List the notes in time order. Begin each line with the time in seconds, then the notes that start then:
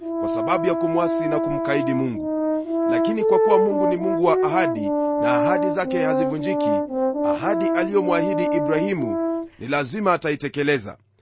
0.00 E4
2.12 D#4
2.64 E4
3.17 A4
3.69 D4
3.96 E4
4.24 F#4
4.50 E4
4.75 D4
5.82 C4
6.36 D4
6.88 C4
7.13 D4
7.38 E4
7.90 D4
8.95 E4